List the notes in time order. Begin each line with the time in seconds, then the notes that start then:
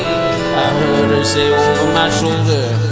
0.00 G#3 E4 B4 E5
0.37 D5
0.74 A3 C#5
1.11 A4
1.48 B3 D4 D5
1.86 F#4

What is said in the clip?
I heard her say over my shoulder,